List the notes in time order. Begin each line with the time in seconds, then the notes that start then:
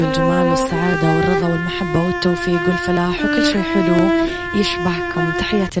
0.00 C4
0.70 G4
1.42 F4
3.18 D4
3.55 E4
4.28 F4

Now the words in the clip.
والجمال والسعادة والرضا والمحبة والتوفيق والفلاح وكل شيء حلو يشبهكم. تحياتي